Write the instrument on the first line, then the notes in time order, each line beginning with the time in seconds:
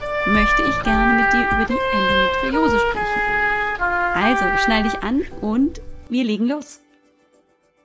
oboe
0.00 D5
0.83 G4
1.69 C5
2.52 A#4
2.95 G#4
3.78 F4
4.20 G4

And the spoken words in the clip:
möchte ich gerne mit dir über die Endometriose sprechen. Also schnall dich an und wir legen los.